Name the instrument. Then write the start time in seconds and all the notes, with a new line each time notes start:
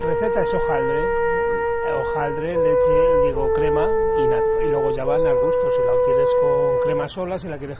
horn
0.00 A#4
2.52 B4
3.33 A4
5.03 B4